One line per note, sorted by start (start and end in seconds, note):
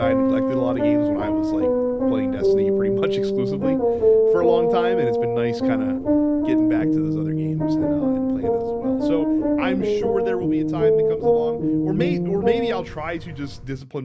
0.00 0.78 C4
0.78 1.18 D4
1.19 1.59 D#4
1.59 1.99 B3
1.99 2.39 C4
2.39 3.59 G3
3.61 3.79 C4
3.79 3.99 A#3
4.00 4.40 A3
4.40 5.60 A#3
5.60 6.00 C4
6.05 6.41 D4
6.41 6.78 D#4
6.78 7.58 D#3
7.59 7.79 D#4
7.81 8.00 D4
8.00 8.40 C4
8.43 8.82 A#3
8.82 9.00 C4
9.00 9.18 D4
9.18 9.38 D#4
9.41 9.60 D4
9.60 9.80 C4
9.80 10.00 G#3
10.01 10.40 A#3
10.40 10.79 D#3
10.79 11.19 A3
11.22 11.58 A#3
11.58 11.97 D#3
11.97 12.37 F3
12.42 12.82 A#3